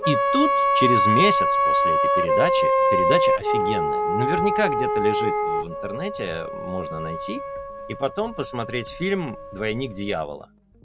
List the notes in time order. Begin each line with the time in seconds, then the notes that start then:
0.00 C#5
2.26 C5
3.40 G#4
5.63 C#5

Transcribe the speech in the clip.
И тут, через месяц после этой передачи, передача офигенная. Наверняка где-то лежит в интернете, можно найти и потом посмотреть фильм «Двойник дьявола»,